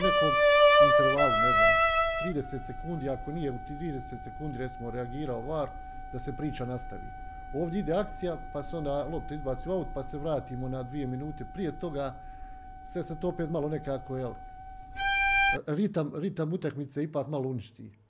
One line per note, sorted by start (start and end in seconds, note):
0.00 1.15 D5
1.17 2.32 E5
2.32 14.98 F#5
14.98 15.56 G5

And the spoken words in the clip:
nekom intervalu, ne znam, 30 sekundi, ako nije u 30 sekundi recimo reagirao VAR, da se priča nastavi. Ovdje ide akcija, pa se onda lopta izbaci u aut, pa se vratimo na dvije minute prije toga, sve se to opet malo nekako, jel, ritam, ritam utakmice ipak malo uništi.